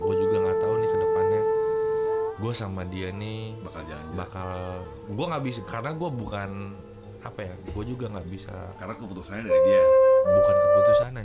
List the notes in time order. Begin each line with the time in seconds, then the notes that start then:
0.00 A4
2.36 A#4
9.48 C5
10.25 D5